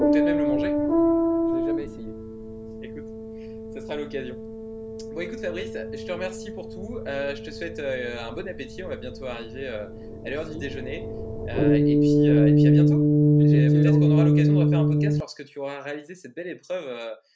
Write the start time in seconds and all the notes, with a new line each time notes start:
0.00 D4
0.89 E4
1.79 A3
11.58 D3